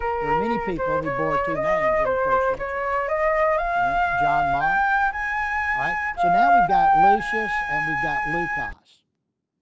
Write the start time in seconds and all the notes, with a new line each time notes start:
0.00 A#4
0.77 C5
1.04 C#5
1.55 D#5
2.04 C5
2.58 C#5
3.08 D#5
3.57 F5
4.60 G5
5.12 G#5
6.16 F5
6.68 G5
7.17 G#5